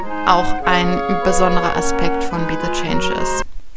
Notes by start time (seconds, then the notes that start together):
0.00 G#3 D#4 C5
0.07 G#5
0.35 F#5
0.60 C#3 G#4 C#5 F5
1.19 B3
1.71 A#3 C#4 F#5
2.29 G#3 D#4 B4 G#5
2.58 F4
2.86 F#3 F#4 A#4 A#5
3.16 G#3 C5